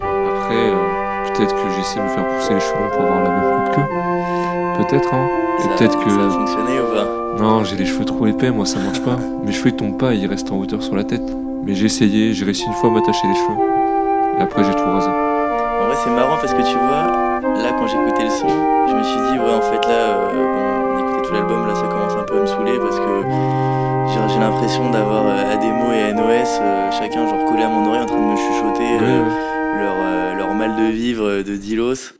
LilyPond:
<<
  \new Staff \with { instrumentName = "flute" } { \time 4/4 \tempo 4 = 62 d''2 e''4 f''4 | a''2. g''4~ | g''1~ | g''4 a''4 g''4 f''4~ |
f''4 g''4 gis''4 g''4 | f''4 dis''8 d''2~ d''8 | c''2 dis''4 f''4 | g''4 gis''4 g''2 | }
  \new Staff \with { instrumentName = "flute" } { \time 4/4 b'2 c''2~ | c''2 d''2 | c''1~ | c''2. d''4~ |
d''2 c''4 ais'8 dis''8 | c''2. b'4 | g'2. ais'4~ | ais'1 | }
  \new Staff \with { instrumentName = "saxophone" } { \time 4/4 g'2. c'4 | f'1 | e'1~ | e'4 f'4 g'4 a'4 |
ais'4 g'8 f'8 dis'8 f'8 g'4 | gis'4 g'4 gis'4 g'8 f'8 | dis'2. d'4 | dis'4 f'4 dis'2 | }
  \new Staff \with { instrumentName = "tuba" } { \time 4/4 g2 c'8 ais8 gis8 g8 | f4 f'8 e'8 d'8 c'8 ais4 | c'1~ | c'4 f'4 e'4 d'4 |
ais4 b4 c'8 d'8 dis'8 c'8 | gis8 ais8 c'4 f4 g4 | c2 c'4 ais4 | dis'4 d'4 dis'2 | }
>>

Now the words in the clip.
après, euh, peut-être que j'ai essayé de me faire pousser les cheveux longs pour avoir la même coupe qu'eux. Peut-être, hein. Et peut-être que. Ça a fonctionné ou pas? Non, j'ai les cheveux trop épais, moi ça marche pas. Mes cheveux ils tombent pas, ils restent en hauteur sur la tête. Mais j'ai essayé, j'ai réussi une fois à m'attacher les cheveux. Et après j'ai tout rasé. En vrai, c'est marrant parce que tu vois, là quand j'écoutais le son, je me suis dit, ouais, en fait là, euh, bon, on écoutait tout l'album, là ça commence un peu à me saouler parce que j'ai l'impression d'avoir euh, Ademo et NOS, chacun genre collé à mon oreille en train de me chuchoter leur, euh, leur mal de vivre de Dilos.